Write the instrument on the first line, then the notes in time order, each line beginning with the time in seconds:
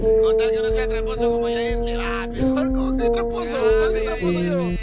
tuba
0.00 A3
1.16 A#3
2.38 C4
2.99 A#3
3.58 A3
4.20 F3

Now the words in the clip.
Con tal que no sea tramposo como Yair, le va. pero- ¿Cómo que tramposo? Ah, ¿Cómo que mira, tramposo yo?